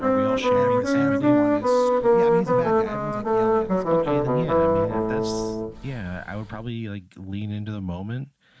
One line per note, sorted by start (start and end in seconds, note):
0.00 0.41 C4
0.41 0.82 B3
0.82 1.21 C#4
1.21 1.61 D4
1.61 2.01 B3
2.02 2.43 A#3
2.46 2.63 B3
2.63 2.84 A3
2.85 3.23 G#3
3.23 3.64 A3
3.69 3.84 F#3
3.84 4.04 E3
4.05 4.24 D3
4.24 4.45 B2
4.46 4.87 E3
4.89 5.70 A2